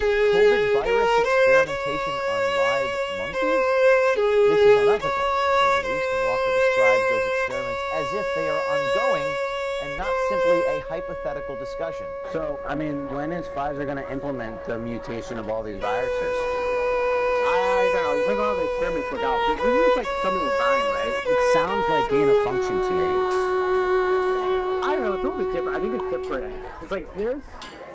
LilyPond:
\new Staff \with { instrumentName = "violin" } { \time 4/4 \tempo 4 = 72 gis'4 ais'8 c''8 cis''2 | c''4 gis'4 cis''4 c''4~ | c''4 cis''2. | c''4 cis''2.~ |
cis''2. b'4~ | b'2. ais'8 b'8 | cis''4. b'8 ais'8 gis'8 fis'4~ | fis'1 | }